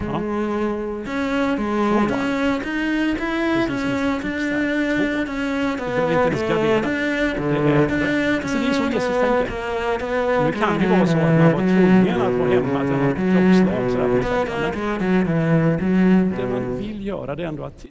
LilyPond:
\new Staff \with { instrumentName = "cello" } { \time 4/4 \tempo 4 = 114 gis2 cis'4 gis4 | cis'4 dis'4 e'4 cis'4 | d'2 cis'4 b4 | a4 d'4 d4 d'4 |
cis'4 b4 ais4 b4 | gis8 fis8 e4 fis4 b,4 | cis4 fis4 b,4 b8 ais8 | gis8 fis8 e4 fis4 b,4 | }